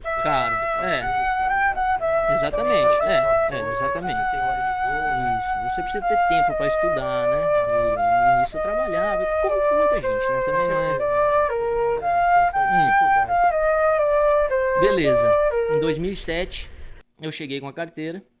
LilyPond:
\new Staff \with { instrumentName = "flute" } { \time 4/4 \tempo 4 = 120 e''2 fis''4 g''8 fis''8 | e''4 d''4 e''4 cis''4 | fis''1 | f''4 dis''4 d''2 |
f''4 dis''2 d''4 | c''2 d''4 ais'4 | f''4 g''4. f''8 dis''4 | d''4 c''4 d''4 ais'4 | }